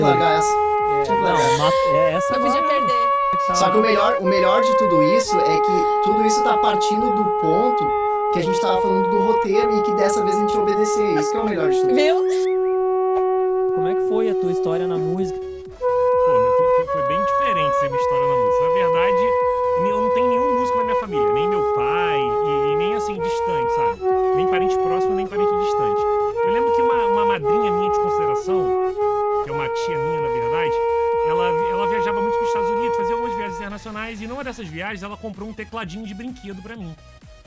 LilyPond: \new Staff \with { instrumentName = "saxophone" } { \time 4/4 \tempo 4 = 57 gis'4 ais'8 c''8 cis''2 | c''4 gis'2. | ais'4 gis'2 fis'4~ | fis'2. b'4 |
cis''4 b'2. | gis'2 ais'8. fis'4~ fis'16 | gis'4 ais'4 gis'4 fis'8 gis'8 | ais'1 | }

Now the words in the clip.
que largar essa. É, não, é, essa não podia perder. Tá... Só que o melhor, o melhor de tudo isso é que tudo isso tá partindo do ponto que a gente tava falando do roteiro e que dessa vez a gente obedecer. Isso que é o melhor de tudo. Viu? Como é que foi a tua história na música? Pô, foi, foi, bem diferente essa minha história na música. Na verdade, eu não tenho nenhum músico na minha família, nem meu pai, e, e nem assim, distante, sabe? Nem parente próximo, nem parente distante. Eu lembro que uma, uma madrinha minha de consideração, que é uma tia minha, na verdade, ela, ela viajava muito para os Estados Unidos, fazia algumas viagens internacionais, e numa dessas viagens ela comprou um tecladinho de brinquedo para mim.